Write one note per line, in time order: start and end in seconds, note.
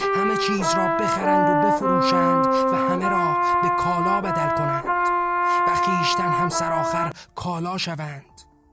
0.00 0.59 G4
0.61 1.21 E4
1.21 1.80 D4
1.80 3.01 C4
3.01 4.23 F4
4.23 4.83 E4
4.86 6.51 F4
6.51 7.11 E4